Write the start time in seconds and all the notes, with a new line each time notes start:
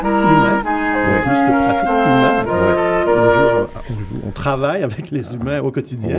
0.00 G3 E4 A#4 A#5
0.61 G#3 D#4 G#4 G#5
0.93 C5
1.22 C#4 F5
1.51 A#4
1.82 A3 C4 C5
2.45 F3 F4 A#4 D#5
2.75 A4
3.05 A#3 A#4 D5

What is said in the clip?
humain. Oui. Plus que pratique, humain. hein. Oui. On joue, en- on joue, on travaille avec les humains au quotidien.